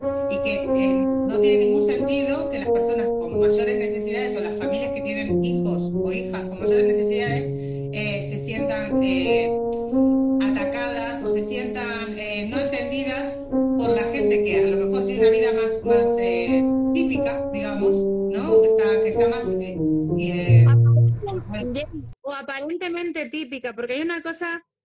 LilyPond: \new Staff \with { instrumentName = "tuba" } { \time 4/4 \tempo 4 = 91 cis'4 c'4 gis4 cis'4 | ais4 gis2 cis'4 | f4 fis4 gis4 cis4~ | cis4 cis'8 c'8 ais4 c'4 |
cis'4 gis2 cis'4~ | cis'8 c'8 ais8 gis8 g4 a4 | ais4 c'4 cis'4 g4 | a4 ais8 fis8 dis8 f8 ais,4 | }